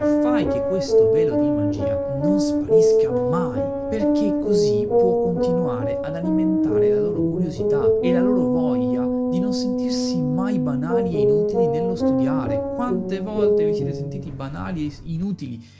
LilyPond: \new Staff \with { instrumentName = "tuba" } { \time 4/4 \tempo 4 = 135 d'4 cis'4 a4 d'4 | cis'4 d'4 a4 b4 | cis'4 d'4 gis4 ais4 | b4 cis'4 dis'4 gis4 |
e8 fis8 gis8 a8 b2~ | b1~ | b8 ais8 gis4 ais4 c'4 | cis'4 fis4 gis4 cis4 | }